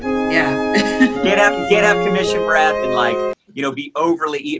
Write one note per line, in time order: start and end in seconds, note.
0.00 1.14 C4
0.00 1.12 D#4
0.00 1.67 G#4
0.00 1.13 G#5
1.12 1.67 C#4
1.12 2.22 F5
1.67 2.23 F3
1.67 2.78 G#4
1.67 2.25 C#5
2.22 3.33 G#3
2.22 3.33 C5
2.22 3.33 D#5
2.78 3.33 F#4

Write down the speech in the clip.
yeah, you can't have you can't have commission breath and like you know be overly